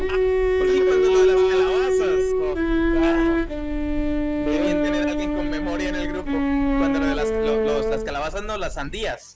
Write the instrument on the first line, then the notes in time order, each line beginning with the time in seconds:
viola
0.00 F#4
2.54 E4
3.48 D4
6.25 C#4
7.16 A3